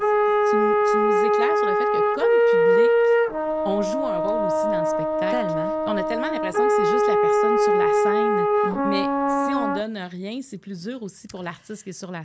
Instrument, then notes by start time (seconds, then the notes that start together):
trombone
0.00 G#4
2.19 A#4
3.29 D#4
6.54 G#4
8.74 C#4